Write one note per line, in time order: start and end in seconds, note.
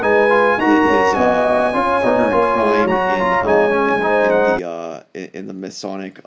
0.00 0.57 G#3
0.00 0.29 D#4
0.00 0.57 B4
0.00 0.59 G#5
0.30 0.58 F4
0.57 0.86 D#4
0.57 1.73 F#4
0.57 1.16 A#4
0.57 1.13 A#5
0.86 1.15 C#4
1.13 1.74 B3
1.13 1.73 D#5
1.13 2.85 G#5
1.73 2.02 C#4
1.73 2.01 F4
1.73 4.02 C#5
2.02 2.31 B3
2.02 2.30 D#4
2.31 2.59 A#3
2.31 2.88 F4
2.59 2.84 G#3
2.84 3.41 F#3
2.84 3.43 A#5
2.90 3.18 F#4
3.19 3.45 F4
3.43 4.57 G#3
3.43 3.70 D#4
3.43 4.30 G#5
3.70 3.98 C#4
4.02 4.59 D#4
4.02 4.59 C5
4.30 4.58 F#5